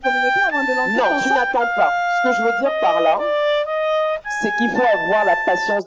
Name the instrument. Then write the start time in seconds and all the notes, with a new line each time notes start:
clarinet
0.02 G5
0.50 A5
1.02 G5
1.59 F5
2.63 D#5
3.17 D5
3.65 D#5
4.24 G#5
4.74 A5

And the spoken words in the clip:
communauté avant de lancer Non, tu n'attends pas. Ce que je veux dire par là, c'est qu'il faut avoir la patience